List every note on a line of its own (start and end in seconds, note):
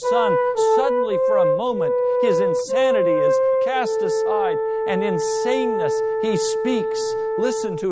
0.02 0.55 B4
0.55 0.81 A4
0.81 1.08 B4
1.08 1.62 C5
1.66 2.68 B4
2.68 3.72 C5
3.72 7.87 A4